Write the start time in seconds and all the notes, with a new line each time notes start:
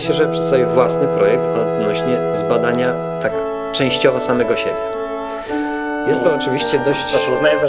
0.00 E3 B3 G#4 E5
3.28 A3 C#4 A4
3.83 B3 D4
4.38 C#4 E4
4.91 A3 C#4
5.47 D4 F#5
6.04 C4
6.56 A#3 A#4 G5
7.09 A3 C5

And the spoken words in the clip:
się, że przedstawił własny projekt odnośnie zbadania tak częściowo samego siebie. Jest to oczywiście dość... Znaczy uznaję za